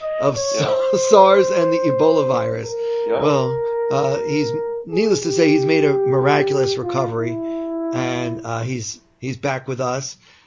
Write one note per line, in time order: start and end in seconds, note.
0.00 0.33 D#5
0.33 0.65 C#5
0.65 2.60 C5
2.61 4.89 A#4
4.89 5.21 G#4
5.21 6.81 G4
6.81 7.14 F4
7.17 8.48 E4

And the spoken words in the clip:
of Yeah. SARS and the Ebola virus. Yeah. Well, uh, he's needless to say, he's made a miraculous recovery, and uh, he's he's back with us.